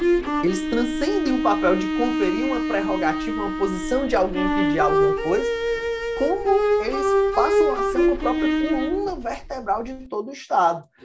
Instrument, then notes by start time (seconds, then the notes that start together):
viola
0.00 F4
0.25 D4
0.47 D#4
4.34 D4
4.77 G4
5.17 A#4
6.45 G#4
6.92 G4
7.33 G#4
7.76 G4
7.95 F4
8.21 D#4